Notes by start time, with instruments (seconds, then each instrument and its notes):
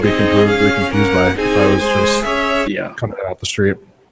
0.00 cello C4, viola D#4, violin G#4 D#5
0.45 viola C#4, cello C#4, violin F5
0.90 cello A#3, violin A#4 F#5
1.36 cello C4, viola D#4, violin G#4 G#5
1.79 cello G#3, viola G#4, violin C5
2.22 cello C#4, violin C#5 E5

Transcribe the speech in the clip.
be completely confused by if I was just yeah coming out the street.